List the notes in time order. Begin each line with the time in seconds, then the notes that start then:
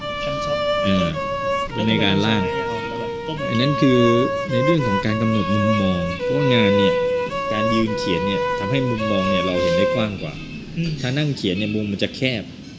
0.00 D5
1.13 C#5
1.69 A#4
3.36 C#5
4.49 C5
4.77 B4
5.08 C#5
6.19 B4
7.29 C#5
7.85 B4
8.97 C#5
9.53 C5